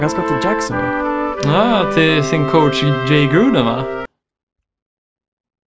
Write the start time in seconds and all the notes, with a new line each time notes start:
0.00 A3 E4 A4 C5
0.67 B3 D4 G4 D5
1.03 A4
1.33 G3 G4 B4
2.04 C4 C5 E5
3.39 C3
3.74 A#4